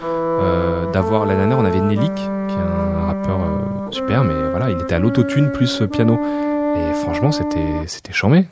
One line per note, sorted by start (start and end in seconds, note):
0.00 0.96 E3
0.98 1.94 A3
1.94 3.91 G3
3.93 4.91 C4
4.93 5.89 C#4
5.89 7.84 D4